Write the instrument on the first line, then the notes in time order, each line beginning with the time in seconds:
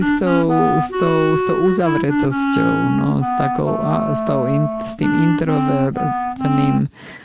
clarinet
0.00 D4
0.22 C#4
0.46 B3
0.89 F#4
1.82 E4
2.06 D4
2.27 C#4
3.17 B3
3.62 A3
4.98 D4
5.43 C4
5.93 B3
6.36 C4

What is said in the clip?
s tou, s tou, s tou uzavretosťou, no, s, takou, s, tou, s tým introvertným